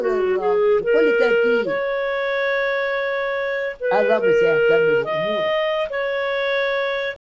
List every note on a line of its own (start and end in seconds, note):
0.00 0.38 F#4
0.38 0.80 G#4
0.82 1.64 A#4
1.64 3.76 C#5
3.80 4.20 B4
4.20 5.04 A#4
5.04 5.88 D#5
5.89 7.16 C#5